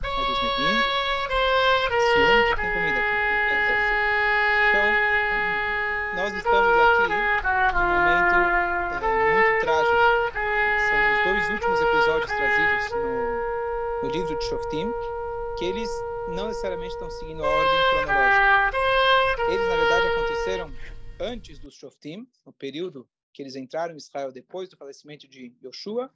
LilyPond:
\new Staff \with { instrumentName = "oboe" } { \time 4/4 \tempo 4 = 93 cis''2 c''4 ais'4 | gis'1~ | gis'2 ais'4 gis'8 fis'8 | f'2 a'4 ais'4 |
gis'2 ais'4 gis'4 | ais'1~ | ais'2. c''4 | g'4 c''4 ais'2 | }